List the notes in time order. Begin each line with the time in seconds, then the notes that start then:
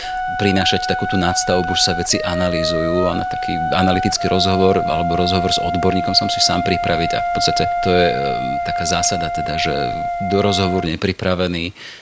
0.00 F#5
2.09 D#5
3.11 F#5
4.15 F5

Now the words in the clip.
prinášať takú tú nadstavbu, že sa veci analýzujú a na taký analytický rozhovor alebo rozhovor s odborníkom sa musíš sám pripraviť a v podstate to je um, taká zásada teda, že do rozhovoru nepripravený